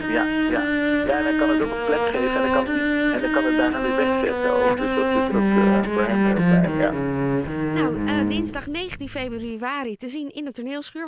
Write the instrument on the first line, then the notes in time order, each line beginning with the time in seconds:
cello
0.00 D#4
0.54 D4
1.09 D#4
1.62 A#3
2.13 C4
2.66 D4
3.19 D#4
3.72 C4
4.28 B3
4.78 C4
5.30 G3
5.85 G#3
6.10 G3
6.37 F3
6.65 D#3
6.91 C#3
7.45 D#3
7.95 G#2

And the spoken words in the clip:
Ja, ja. ja en hij kan het ook een plek geven en hij kan, die, en hij kan het daarna weer wegzetten. Ook. Ja. Dus dat is ook uh, voor hem heel fijn, ja. Nou, uh, dinsdag 19 februari te zien in de toneelschuur.